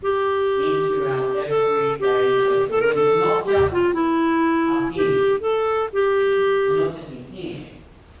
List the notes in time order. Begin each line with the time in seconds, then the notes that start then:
0.02 G4
1.48 A4
1.99 G4
2.69 A4
2.80 A#4
2.94 A4
3.44 G4
3.71 F4
3.93 E4
4.94 G4
5.40 A4
5.92 G4